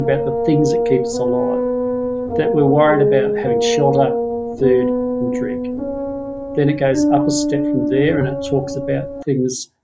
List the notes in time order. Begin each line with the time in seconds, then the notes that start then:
0.00 A#3
1.12 B3
2.29 A#3
2.86 G#3
3.42 A#3
4.60 B3
5.77 C#4
6.92 D4
8.08 C#4